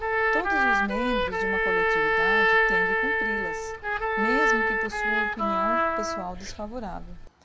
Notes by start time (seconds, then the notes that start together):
0.00 A4
0.44 G4
0.88 B4
1.31 A4
3.82 G#4
3.99 A4
4.91 G#4
5.38 E4